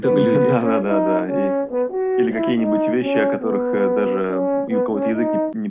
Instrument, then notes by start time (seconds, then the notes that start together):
horn
0.03 B3
0.61 C#4
0.86 D#4
1.26 C#4
1.70 B3
1.89 F#4
2.34 E4
2.56 D#4
2.98 C#4
3.38 B3
4.28 C#4
4.68 B3
4.91 C#4
5.12 D#4